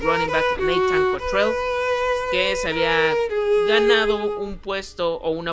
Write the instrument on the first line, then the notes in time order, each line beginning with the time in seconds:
violin
0.00 A#4
0.28 B4
0.58 F#4
1.18 B4
2.69 A#4
3.29 G#4